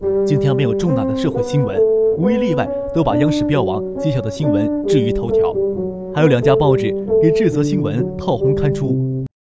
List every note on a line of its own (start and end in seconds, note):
0.01 0.86 G3
0.86 1.31 C4
1.34 1.73 B3
1.73 2.17 A3
2.21 2.64 B3
2.64 3.08 C#4
3.09 3.53 D4
3.53 3.95 F#3
3.95 4.39 C#4
4.42 4.83 D4
4.83 5.28 G3
5.28 5.50 A3
5.53 5.75 G3
5.76 6.17 F#3
6.17 6.39 B3
6.41 6.63 A3
6.63 7.07 G3
7.07 7.50 A3
7.50 7.94 D3
7.97 8.39 F#3
8.39 8.83 G3
8.83 9.26 C3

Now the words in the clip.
今天没有重大的社会新闻，无一例外都把央视标王揭晓的新闻置于头条。还有两家报纸给这则新闻套红刊出，